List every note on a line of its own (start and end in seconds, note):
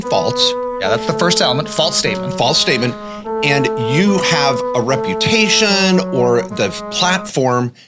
0.02 0.82 B3
0.82 1.62 A3
1.62 2.03 G#3
2.04 2.43 F#3
2.43 3.23 G#3
3.23 4.04 A3
4.04 4.85 B3
4.87 5.68 A3
5.68 6.49 F#3
6.49 7.30 G#3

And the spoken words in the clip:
false, Yeah, that's the first element false statement. false statement, and you have a reputation or the platform